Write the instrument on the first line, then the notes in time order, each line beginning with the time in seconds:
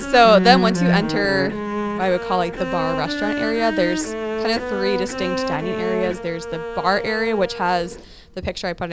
cello
0.00 C#4
0.24 F#3
0.74 F3
1.00 D#3
1.24 C#3
1.50 G#3
2.01 A#3
2.56 C4
3.05 D4
3.55 D#4
4.04 A3
4.58 B3
5.10 C4
5.60 A3
6.13 A#3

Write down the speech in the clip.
so then once you enter, what I would call like the bar restaurant area, there's kind of three distinct dining areas. There's the bar area, which has the picture I put